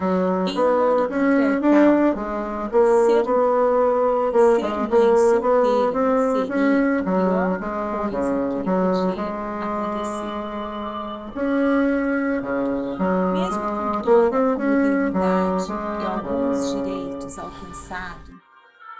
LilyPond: \new Staff \with { instrumentName = "bassoon" } { \time 4/4 \tempo 4 = 111 fis4 b4 cis'4 d'4 | gis4 ais4 b2 | ais8 gis8 ais4 b4 c'4 | cis'4 fis4 gis4 cis4 |
fis4 gis2.~ | gis4 cis'2 cis4 | fis4 gis4 ais8 c'8 cis'4 | fis4 gis4 cis2 | }